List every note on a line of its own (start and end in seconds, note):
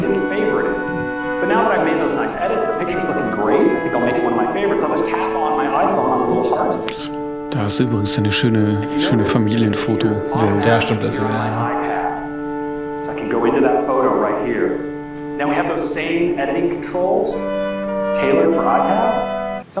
0.00 1.16 B2
0.00 1.73 D4
0.00 2.32 F#4
0.00 2.31 B4
1.18 1.73 B3
1.73 2.31 A3
1.73 2.31 C#4
2.31 2.90 G#3
2.31 3.47 B3
2.31 2.90 E4
2.31 4.62 E5
2.90 3.47 F#3
2.90 3.46 F#4
3.46 4.63 E3
3.46 6.94 E4
3.46 4.61 G#4
4.62 5.78 A3
4.62 17.30 A4
4.62 6.91 C#5
5.78 6.93 A2
6.91 17.32 D3
6.91 18.47 D4
6.91 17.30 F#5
17.30 19.62 G3
17.30 17.86 B4
17.30 18.44 D5
17.86 18.44 A#4
18.44 19.05 C#4
18.44 19.60 E5
18.50 19.62 B4
19.06 19.62 B3